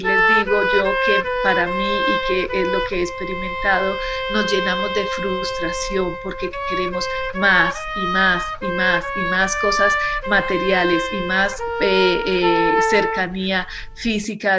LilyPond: \new Staff \with { instrumentName = "oboe" } { \time 4/4 \tempo 4 = 145 a'4 b'4 c''4 b'4 | c''2 b'4 c''4~ | c''1~ | c''2.~ c''8. cis''16~ |
cis''8. c''4 cis''4 dis''4~ dis''16~ | dis''8. c''4 cis''4 d''4~ d''16~ | d''8. c''2.~ c''16 | ais'2 a'2 | }